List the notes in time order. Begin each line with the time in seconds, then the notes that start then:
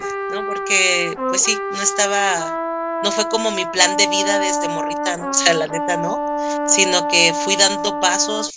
0.00 G4
1.16 C4
1.44 G4
2.37 E4
3.77 D4
5.20 C#4
5.68 D4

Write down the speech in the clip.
¿no? Porque, pues sí, no estaba no fue como mi plan de vida desde morrita, ¿no? O sea, la neta no, sino que fui dando pasos,